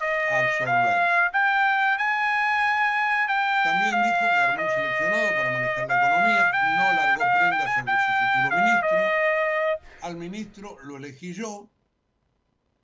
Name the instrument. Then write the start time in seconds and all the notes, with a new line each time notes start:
trumpet
0.00 D#5
0.66 F5
1.32 G5
1.97 G#5
3.28 G5
3.92 F5
4.57 D#5
5.88 F5
6.52 G5
7.19 F5
7.51 G5
7.65 G#5
7.86 G5
8.50 F5
8.82 D#5